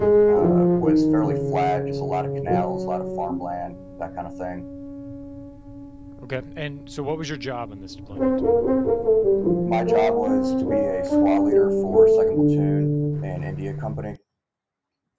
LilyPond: \new Staff \with { instrumentName = "tuba" } { \time 4/4 \tempo 4 = 146 gis4 f4 dis4 cis4~ | cis2 fis2 | cis'1~ | cis'1~ |
cis'1 | c'8 ais8 c'8 ais8 a8 g8 f4 | ais4 c'4 cis'4 d'4 | g4 a4 d2 | }